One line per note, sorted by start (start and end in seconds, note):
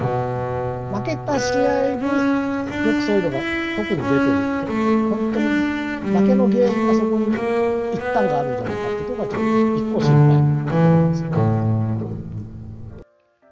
0.00 1.33 B2
1.35 2.00 B3
2.00 2.67 C#4
2.69 3.32 D4
3.32 3.98 E4
4.00 4.67 C#4
4.68 5.34 A3
5.35 6.02 D4
6.02 6.68 G3
6.68 7.35 A3
7.35 7.99 A#3
7.99 8.66 B3
8.67 9.34 G#3
9.36 10.02 A3
10.02 10.69 D3
10.70 11.34 E3
11.34 12.01 A2